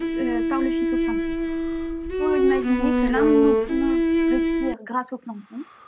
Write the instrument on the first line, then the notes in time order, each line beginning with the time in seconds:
viola
0.00 E4
2.10 F#4
2.63 B3
3.14 A3
3.68 E4